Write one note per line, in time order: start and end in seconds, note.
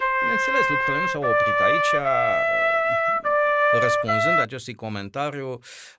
0.00 1.20 C5
1.22 2.03 D5
2.04 3.23 E5
3.23 4.04 D5
4.07 4.45 E5